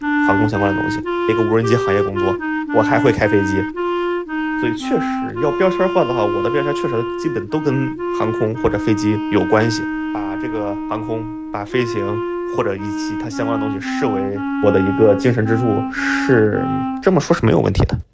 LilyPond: \new Staff \with { instrumentName = "clarinet" } { \time 4/4 \tempo 4 = 113 d'4 dis'4 f'4 g'4 | f'8 dis'8 d'4 dis'4 f'4 | dis'4 c'4 f'2~ | f'2 dis'4 f'4 |
dis'1~ | dis'2 f'2 | dis'4 cis'4 c'4 cis'4~ | cis'4 c'4 cis'4 c'4 | }